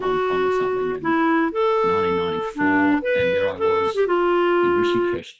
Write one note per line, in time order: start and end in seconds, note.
0.00 1.00 F#4
1.01 1.51 E4
1.51 2.53 A4
2.54 3.01 D4
3.01 3.52 B4
3.58 3.94 A4
3.94 4.06 G4
4.06 5.19 F4